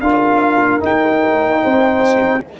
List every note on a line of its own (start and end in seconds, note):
0.00 0.80 D4
0.00 0.80 F4
0.00 1.62 A#4
0.00 0.80 F5
0.80 2.40 D#4
0.80 1.62 D#4
0.80 2.41 G5
1.62 2.41 C4
1.62 2.41 C5